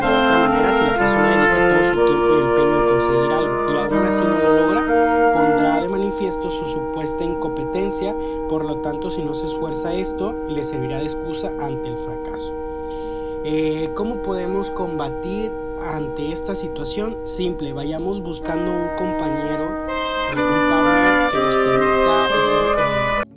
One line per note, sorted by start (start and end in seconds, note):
0.00 0.98 A3
0.00 0.95 C4
0.00 0.48 C5
0.00 1.95 F5
0.51 0.99 A#4
0.95 1.46 G3
0.95 3.85 F4
0.95 1.96 A4
1.48 1.94 F3
1.94 3.39 A#3
1.94 19.87 A#4
1.94 3.90 D5
3.40 3.88 G#3
3.89 4.37 G3
3.89 5.33 D#4
3.89 4.87 D#5
4.37 4.85 D#3
4.85 5.82 A#3
4.85 5.83 F5
5.33 5.81 D4
5.82 18.41 D#3
5.82 20.33 D#4
5.82 20.82 G5
18.41 20.34 D#4
19.87 20.35 C5
20.33 21.31 B3
20.33 21.29 D4
20.33 21.79 D5
20.82 21.31 F5
21.32 22.29 C4
21.32 22.29 G4
21.32 22.29 D#5
21.79 22.76 C5
22.29 23.23 G#3
22.29 22.77 G#4
22.29 23.23 D5
22.76 23.23 B4